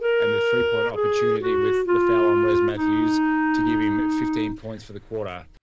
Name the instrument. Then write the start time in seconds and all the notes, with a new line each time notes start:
clarinet
0.00 A#4
0.93 G#4
1.40 F#4
1.85 F4
2.74 D#4